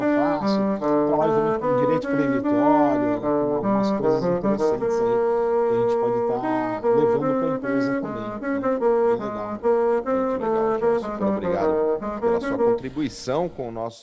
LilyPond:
\new Staff \with { instrumentName = "bassoon" } { \time 4/4 \tempo 4 = 150 d'4 g4 d4 a4 | b4 cis'4 d'2 | d4 g4 dis8 f8 g8 dis8 | ais1 |
dis'4 ais4 c'4 cis'4 | gis4 cis'8 c'8 ais4 gis4 | ais4 c'4 a4 ais8 gis8 | g8 f8 dis4 gis8 ais8 cis'8 ais8 | }